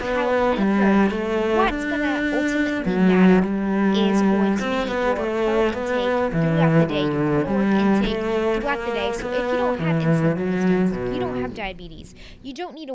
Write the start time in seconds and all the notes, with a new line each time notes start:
0.00 B3
0.56 G3
1.10 A3
1.69 D4
2.85 F#3
3.42 G3
4.59 C4
4.87 B3
5.16 A3
5.73 B3
6.32 E3
6.89 D3
7.46 G3
8.06 A3
8.61 A#3
9.21 B3
9.78 E3
10.36 F#3
10.91 B2